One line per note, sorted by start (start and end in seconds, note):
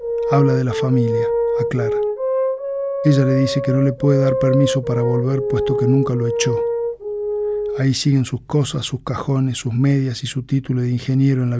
0.00 0.64 A#4
0.67 0.89 A4
0.89 1.73 A#4
1.73 2.16 G#4
2.16 2.57 C5
2.57 3.96 C#5
3.98 4.83 C5
4.83 5.25 A#4
5.25 6.11 G#4
6.11 6.97 A#4
7.00 7.85 G#4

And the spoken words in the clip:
habla de la familia, aclara. Ella le dice que no le puede dar permiso para volver puesto que nunca lo echó. Ahí siguen sus cosas, sus cajones, sus medias y su título de ingeniero en la